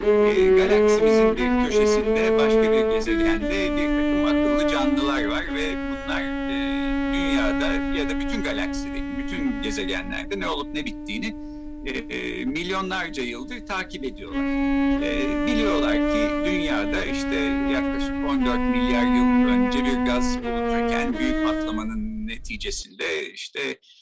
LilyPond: \new Staff \with { instrumentName = "viola" } { \time 4/4 \tempo 4 = 88 gis8 fis8 gis8 a8 b8 gis8 a4~ | a8 e'8 d'2. | cis'1~ | cis'2. d'4~ |
d'1~ | d'4 cis'4 d'2~ | d'4 cis'2 b4~ | b2 ais4 dis'4 | }